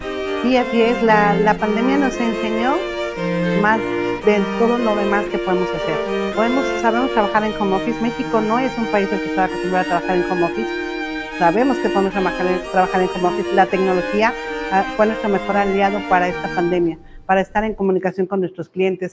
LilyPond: <<
  \new Staff \with { instrumentName = "violin" } { \time 4/4 \tempo 4 = 114 dis''4 f''2 dis''4~ | dis''4 d''4 c''4 ais'4 | dis''2 d''4. dis''8 | f''4 d''4 dis''4 g''4~ |
g''2 ais''4 gis''4 | g''4. gis''8 ais''4 gis''4 | ais''2 gis''4 g''4~ | g''4 f''2 g''4 | }
  \new Staff \with { instrumentName = "violin" } { \time 4/4 g'4 c''4 a'4 ais'4 | c''4. ais'4 a'8 f'4 | ais'4 c''4 ais'2 | c''4 ais'2.~ |
ais'1~ | ais'2. dis''4~ | dis''4. d''8 c''4 ais'4 | c''2 ais'2 | }
  \new Staff \with { instrumentName = "viola" } { \time 4/4 dis'8 d'8 c'2 g'4 | f'2 dis'4 d'4 | g'4 f'2 g'4 | f'2 dis'2~ |
dis'2 f'8 dis'8 f'4~ | f'4 dis'4 f'4 dis'8 f'8 | g'4 f'4 dis'2~ | dis'2 d'4 ais4 | }
  \new Staff \with { instrumentName = "cello" } { \time 4/4 c'8 ais8 a8 g8 f4 g4 | a4 ais4 f4 ais,4 | g4 a4 ais4 a8 g8 | a4 ais4 dis2~ |
dis4 dis'4 d'2 | dis'2 d'4 c'4 | ais4 gis8 ais8 c'8 d'8 dis'8 d'8 | c'8 ais8 gis4 ais4 dis4 | }
>>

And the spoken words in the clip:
Sí, así es. La, la pandemia nos enseñó más de todo lo demás que podemos hacer. Podemos, sabemos trabajar en home office. México no es un país el que está acostumbrado a trabajar en home office. Sabemos que podemos trabajar, trabajar en home office. La tecnología ah, fue nuestro mejor aliado para esta pandemia, para estar en comunicación con nuestros clientes,